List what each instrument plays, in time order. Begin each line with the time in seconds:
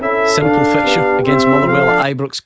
0.00 tuba C#4, trombone E4, horn A4, trumpet E5
0.40 tuba D4, trombone D4, trumpet F5
0.81 tuba B3, horn G4
1.23 trombone C4, tuba C4, trumpet E5
1.62 tuba F3, horn A4, trumpet F5
1.87 trombone D4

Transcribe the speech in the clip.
simple fixture against Motherwell at Ibrox?